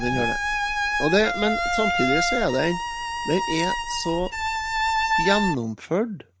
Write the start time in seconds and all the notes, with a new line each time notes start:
0.00 G#5
1.23 F5
2.48 A#5
4.31 A5